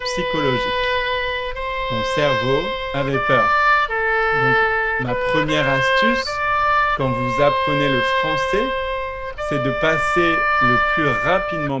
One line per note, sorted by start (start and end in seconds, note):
0.00 1.54 B4
1.54 3.10 C5
3.13 3.88 D5
3.88 5.05 A4
5.06 5.45 B4
5.47 6.25 C5
6.25 6.99 D5
6.99 9.33 C5
9.37 11.70 D5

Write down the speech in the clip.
psychologique. Mon cerveau avait peur. Donc, ma première astuce, quand vous apprenez le français, c'est de passer le plus rapidement